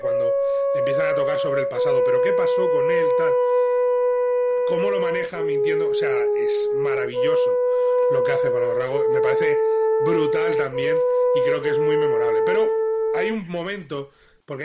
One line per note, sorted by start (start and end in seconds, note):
0.00 1.74 C#5
1.74 5.32 B4
5.34 7.12 G#4
7.12 8.90 B4
8.90 10.69 A4
10.71 11.61 B4
11.61 13.40 A4